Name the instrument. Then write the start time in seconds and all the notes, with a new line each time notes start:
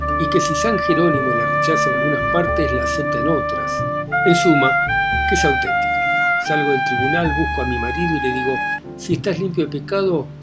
trumpet
0.00 D5
4.11 F5
4.88 G5
5.66 F5
6.44 G5
7.23 G#5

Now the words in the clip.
y que si San Jerónimo la rechaza en algunas partes, la acepta en otras. En suma, que es auténtica. Salgo del tribunal, busco a mi marido y le digo, si estás limpio de pecado,